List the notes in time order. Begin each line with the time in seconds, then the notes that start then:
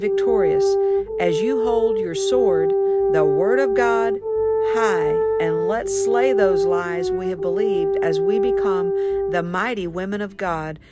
0.00 G4
1.06 A4
2.11 G4
4.21 A4
5.80 G4
6.83 F#4
7.37 G4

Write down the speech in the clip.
victorious as you hold your sword, the Word of God, high, and let's slay those lies we have believed as we become the mighty women of God